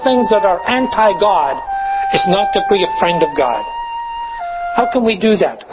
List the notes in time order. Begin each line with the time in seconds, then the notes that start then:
0.00 A5
0.56 A#5
1.65 G5
2.75 A5
3.30 A#5
4.39 F5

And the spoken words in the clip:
things that are anti-God is not to be a friend of God. How can we do that?